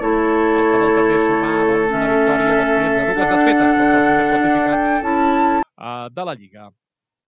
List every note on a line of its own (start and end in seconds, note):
0.00 3.13 A3
0.00 1.88 E4
0.00 5.63 A4
0.00 1.88 C#5
1.88 3.12 C#4
1.88 3.14 E5
3.14 5.02 D4
3.14 3.76 D4
3.14 4.70 F#5
3.76 4.39 D3
4.39 5.01 D4
4.70 5.02 G5
5.01 5.63 C#4
5.01 5.63 E4
5.01 5.63 A5